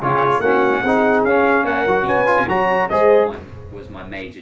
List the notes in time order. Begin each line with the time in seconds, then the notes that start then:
0.00 C#3 F4 G#4 C#5
0.39 A#3 C#4 F#4 F#5
0.81 C4 D#4 G#4
1.24 C#4 F5
1.64 A#3 A#4 F#5
1.87 F#3 F#4
2.05 C#4 B4 G#5
2.26 F4
2.48 F#3 F#4 C#5 A#5
2.89 G#3 G#4 C5 D#5